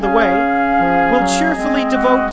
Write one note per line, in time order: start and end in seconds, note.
0.00 0.78 C#3
0.00 1.54 C#4
0.00 1.92 G#4
0.00 1.54 F5
0.78 1.17 F3
1.18 1.57 F#3
1.54 2.31 G#3
1.54 2.31 C4
1.54 2.31 D#5
1.92 2.31 F#4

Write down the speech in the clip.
the way, will cheerfully devote